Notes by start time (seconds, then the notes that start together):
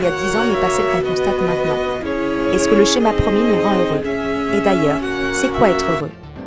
0.00 A#3 F#4 C#5 F#5
0.53 E5
1.01 B3 B4 D#5
2.00 C#4 E4 G#4 C#5
3.00 C4 D#4 D#5
4.01 C#4 E5
5.00 A#3 F#4 F#5
5.53 E5